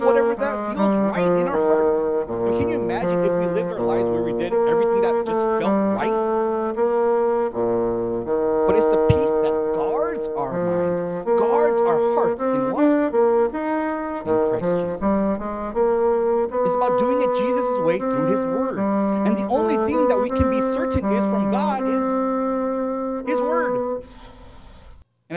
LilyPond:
\new Staff \with { instrumentName = "bassoon" } { \time 4/4 \tempo 4 = 80 ais8 gis8 g8 f8 dis4 ais,4 | f4 ais,4 ais4 a8 g8 | a4 ais4 ais,4 dis4~ | dis2 f4 ais4~ |
ais8 c'8 d'8 ais8 dis'4 dis8 f8 | g8 gis8 ais4 b2 | c'4 g4 a8 b8 c'4 | g4 c'2 b4 | }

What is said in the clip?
whatever that feels right in our hearts. I mean, can you imagine if we lived our lives where we did everything that just felt right? But it's the peace that guards our minds, guards our hearts in what? In Christ Jesus. It's about doing it Jesus' way through his word. And the only thing that we can be certain is from God is his word. And